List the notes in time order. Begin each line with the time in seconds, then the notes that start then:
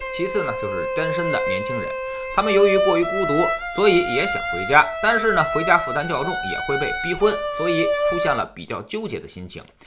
0.00 C5
2.41 D5
3.02 E5
3.59 F5
4.80 E5
5.99 F#5
7.19 D5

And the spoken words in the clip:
其次呢，就是单身的年轻人，他们由于过于孤独，所以也想回家，但是呢，回家负担较重，也会被逼婚，所以出现了比较纠结的心情。